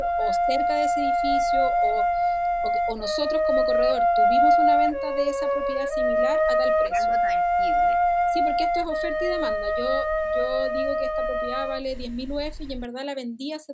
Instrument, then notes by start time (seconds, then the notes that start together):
flute
0.00 F5
2.99 D#5
3.92 F5
4.91 C#5
5.89 D#5
6.89 F5
8.88 D#5